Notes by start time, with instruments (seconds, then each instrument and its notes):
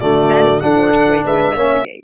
0.00 tuba D3, trombone A3, horn F#4, violin D5
0.60 tuba D4, trombone D4, horn A4, violin F#5
1.24 tuba G#3, horn B4, violin E5
1.55 tuba A#3, trombone C#4, horn C#5